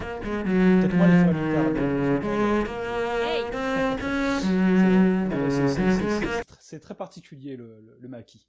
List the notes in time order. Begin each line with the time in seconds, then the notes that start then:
0.00 A#3
0.24 G#3
0.45 F#3
0.91 F3
1.31 D#3
1.78 C#3
2.21 G#3
2.65 A#3
3.52 C4
4.01 C#4
4.42 F#3
5.32 C#3
5.77 F#3
5.99 G#3
6.24 A#3